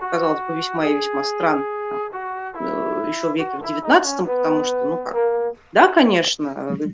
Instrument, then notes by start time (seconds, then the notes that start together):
trombone
0.00 F#4
0.82 G#4
2.12 F#4
2.54 E4
3.38 F#4
3.63 E4
3.83 D#4
4.03 C#4
4.25 B3
5.11 A#3